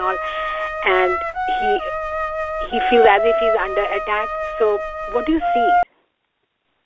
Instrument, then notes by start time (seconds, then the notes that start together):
flute
0.00 D#5
0.87 E5
1.33 F#5
1.78 D#5
2.69 F#5
3.15 E5
3.56 D#5
5.40 F5